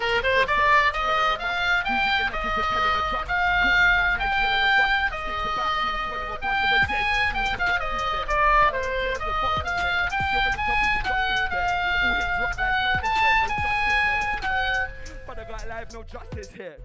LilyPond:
\new Staff \with { instrumentName = "oboe" } { \time 4/4 \tempo 4 = 129 ais'8 c''8 d''4 dis''4 f''4 | g''4 dis''2 f''4~ | f''4 g''2 dis''4~ | dis''4.~ dis''16 g''4 gis''4 g''16~ |
g''16 f''8 dis''4 d''4 c''4 dis''16~ | dis''8. f''4 g''4 gis''4 fis''16~ | fis''8. f''2~ f''16 fis''4 | a''4 gis''2 fis''4 | }